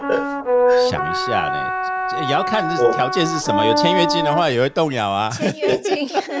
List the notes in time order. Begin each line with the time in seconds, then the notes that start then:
0.00 C#4
0.44 B3
0.96 F#4
3.45 D4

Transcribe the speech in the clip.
想一下呢，也要看这条件是什么。有签约金的话，也会动摇啊。签约金，